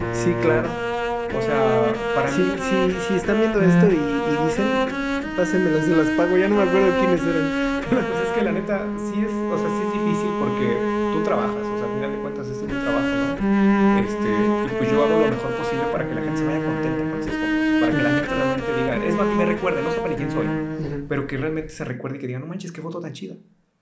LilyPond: \new Staff \with { instrumentName = "cello" } { \time 4/4 \tempo 4 = 92 ais,4 ais4 a4 ais8 cis'8 | c'8 ais8 a8 f8 ais4 c'8 cis'8 | dis'2 c'4 cis'4 | ais4 gis2.~ |
gis2.~ gis8 cis'8~ | cis'8 g4 gis4 a4 ais8~ | ais8 dis2 dis'4 d'8 | c'8 ais8 gis4 ais4 dis4 | }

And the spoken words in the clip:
Sí, claro. O sea, para mí... Si, si están viendo esto y, y dicen, pásenmelas, se las pago. Ya no me acuerdo quiénes eran. pues es que la neta, sí es, o sea, sí es difícil porque tú trabajas. O sea, al final de cuentas, este es mi trabajo, ¿no? Este, y pues yo hago lo mejor posible para que la gente se vaya contenta con esas fotos. Para que la gente realmente diga, es más, ni me recuerde, no sepa ni quién soy. Pero que realmente se recuerde y que diga, no manches, qué foto tan chida.